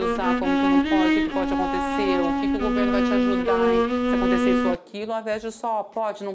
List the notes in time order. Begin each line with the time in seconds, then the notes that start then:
0.00 A#3
0.21 B3
0.43 C#4
0.84 D#4
1.30 C#4
2.59 B3
3.45 A#3
3.88 B3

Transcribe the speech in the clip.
usar, como que não pode, o que, que pode acontecer, o que, que o governo vai te ajudar em se acontecer isso ou aquilo, ao invés de só pode, não